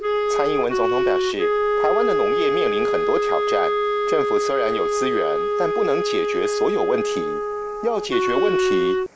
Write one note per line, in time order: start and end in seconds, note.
0.00 0.66 G#4
0.67 1.33 F#4
1.36 8.09 G#4
8.09 9.06 F#4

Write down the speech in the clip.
蔡英文总统表示。台湾的农业面临很多挑战，政府虽然有资源，但不能解决所有问题。要解决问题，